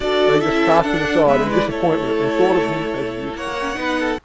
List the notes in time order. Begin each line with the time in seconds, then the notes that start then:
0.00 D4 F#4 A4 D5
0.40 C#4 E4 E5
0.83 D4 F#5
1.25 G#3 B3 B4 E5
1.46 E4 D5
1.67 A3 A4 C#5
3.34 A#3 C#5 F#5
3.60 C#4
3.74 B3 D#4 B4
4.00 A4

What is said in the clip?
they just cast him aside in disappointment and thought of him as useless.